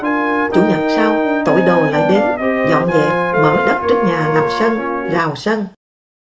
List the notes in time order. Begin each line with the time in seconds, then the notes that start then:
0.00 D4 F4 A#4 G#5
0.51 D#4 G5
1.23 D4
1.45 C4 C5 G#5
1.92 B3 D4 D5 G5
2.14 F5
2.37 C4 G4 C5 D#5
2.84 F3 G#5
2.90 F4
3.31 A3 F5
3.81 A#3 A#4 C#5
4.76 C#4 F4
5.00 F#4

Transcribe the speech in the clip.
Chủ nhật sau, tội đồ lại đến, dọn dẹp, mở đất trước nhà làm sân, rào sân.